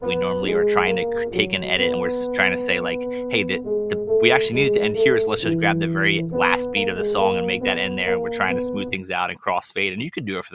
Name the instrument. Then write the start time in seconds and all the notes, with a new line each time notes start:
tuba
0.02 B3
0.46 G#3
0.86 A#3
1.33 F#3
1.77 B3
3.64 G#3
4.07 A3
4.53 G#3
4.94 A3
5.42 E3
6.31 B3
6.75 A#3
6.96 G#3
7.17 A#3
7.60 B3
8.04 A#3
8.48 B3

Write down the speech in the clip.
We normally are trying to take an edit and we're trying to say, like, hey, the, the we actually needed to end here, so let's just grab the very last beat of the song and make that end there. And we're trying to smooth things out and crossfade, and you could do it for